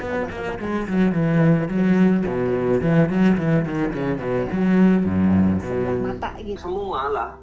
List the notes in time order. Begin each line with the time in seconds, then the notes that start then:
0.00 B3
0.30 A#3
0.59 G#3
0.87 F#3
1.12 E3
1.68 F#3
2.26 B2
2.81 E3
3.09 F#3
3.37 E3
3.65 D#3
3.93 C#3
4.18 B2
4.51 F#3
5.04 F#2
5.61 B2